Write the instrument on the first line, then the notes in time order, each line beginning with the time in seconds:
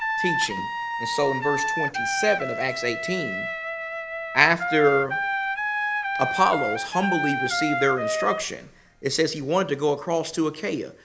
trumpet
0.00 A5
0.49 A#5
1.41 A5
1.94 G5
2.39 E5
4.59 F5
5.09 G5
5.56 G#5
6.03 G5
6.51 F5
6.75 G5
6.91 G#5
7.01 G5
7.49 F5
7.97 D#5